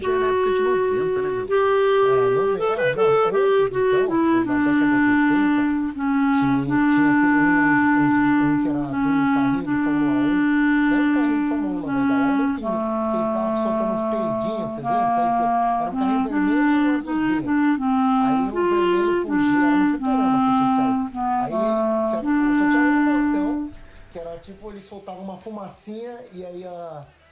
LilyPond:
\new Staff \with { instrumentName = "clarinet" } { \time 4/4 \tempo 4 = 81 fis'2 g'4. a'16 b'16 | a'8 g'8 fis'8 e'8 d'2 | cis'4 d'2. | cis'4 d'2. |
cis'4 a2. | ais4. c'8 d'4 dis'8 d'8 | c'4 f'4 d'4 c'4~ | c'8 b8 a4 d'2 | }